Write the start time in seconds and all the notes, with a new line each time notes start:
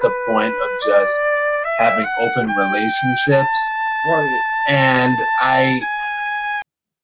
0.00 B4
0.81 D5
1.64 E5
2.03 F#5
2.47 G5
3.30 A5
5.80 G#5